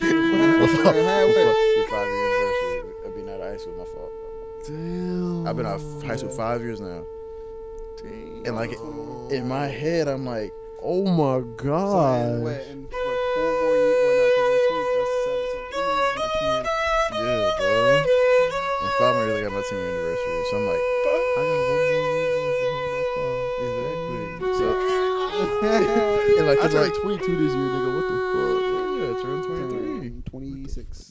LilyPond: \new Staff \with { instrumentName = "violin" } { \time 4/4 \tempo 4 = 64 e'4 a'4 b'4 a'4~ | a'1~ | a'1~ | a'4.~ a'16 b'2~ b'16~ |
b'8. cis''8 dis''8 e''8 dis''8 cis''8 b'8 cis''16~ | cis''8. b'2.~ b'16~ | b'2 fis'4 gis'4~ | gis'4 fis'2. | }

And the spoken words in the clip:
Damn, What my fault. My fault. Your five year anniversary of being out of high school. My fault. My fault. Damn. I've been out of high school Yeah. five years now, Damn. and like in my oh. head, I'm like, Oh my So god. in what, in what four more years? Well, no, because it was twenty. That's seven. So in three more years, I'm my ten year anniversary. yeah, bro. In five more years, I got my ten year anniversary, so I'm like, fuck. I got one more year left, and I'm about five. Exactly. Damn. So yeah, and like, I turned like, 22 this year, nigga. What the fuck? yeah, turn twenty three. Twenty six.